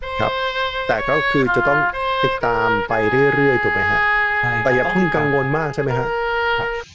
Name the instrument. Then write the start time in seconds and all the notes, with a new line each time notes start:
oboe
0.02 C5
0.97 C#5
1.45 F4
1.92 C5
2.41 A#4
2.88 G#4
5.88 A#4